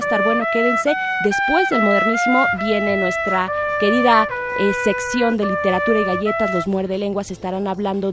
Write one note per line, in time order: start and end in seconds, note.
0.00 0.41 D5
0.41 0.84 E5
0.86 1.29 F#5
1.30 1.71 G5
1.71 2.13 E5
2.13 2.56 F5
2.57 3.44 E5
3.47 4.29 D5
4.29 5.37 B4
5.41 6.25 D5
6.25 6.68 E5